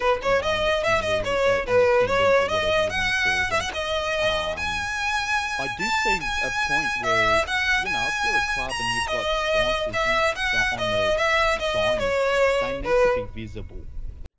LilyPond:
\new Staff \with { instrumentName = "violin" } { \time 4/4 \tempo 4 = 145 b'8 cis''8 dis''4 e''8 dis''8 cis''4 | b'4 cis''4 dis''4 fis''4~ | fis''8 e''16 fis''16 dis''2 gis''4~ | gis''2 a''4 gis''4~ |
gis''4 e''4 fis''4 gis''4~ | gis''4 ais''4 dis''2 | e''4 fis''4 dis''4 e''4 | dis''4 cis''2 b'4 | }